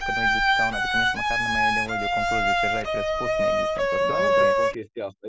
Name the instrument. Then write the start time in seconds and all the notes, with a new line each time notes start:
violin
0.00 G5
0.72 F#5
1.16 G#5
1.88 F5
2.84 D#5
3.77 C#5